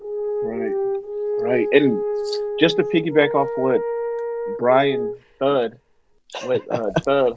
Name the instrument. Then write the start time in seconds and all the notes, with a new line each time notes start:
horn
0.00 G#4
0.51 G4
1.02 G#4
3.08 A#4
4.65 G#4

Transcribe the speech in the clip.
Right, right, and just to piggyback off what Brian Thud Wait, uh, stud.